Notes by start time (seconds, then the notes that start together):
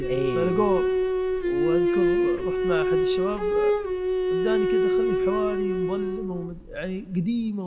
0.00 F#4
1.41 F4
2.38 F#4
3.37 G#4
3.84 F#4